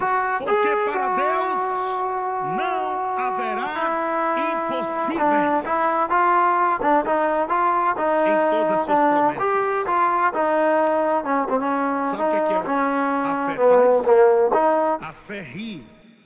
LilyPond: \new Staff \with { instrumentName = "trombone" } { \time 4/4 \tempo 4 = 128 fis'4 gis'4 fis'2~ | fis'1 | e'2. d'4 | e'4 f'4. d'8 dis'4 |
f'4 dis'2 d'4 | g'4 f'4 dis'2 | cis'8 c'16 cis'4~ cis'16 dis'4 cis'4~ | cis'4 b4 ais4 dis'4 | }